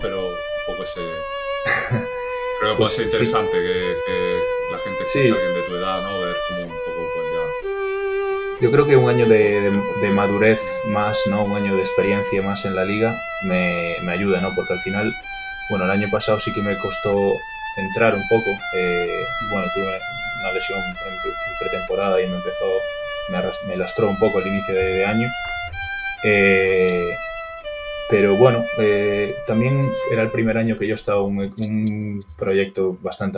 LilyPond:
\new Staff \with { instrumentName = "violin" } { \time 4/4 \tempo 4 = 63 d''4 cis''4 b'4 a'4 | b'4 c''4 d''4 b'4 | g'4 a'4 b'4 c''4 | b'4 e''2 fis''4 |
g''4 e''4 a''4 g''8 f''8 | e''4 f''4 e''4 d''4~ | d''4 e''4 f''4 g''8 f''8 | e''4 d''2 c''4 | }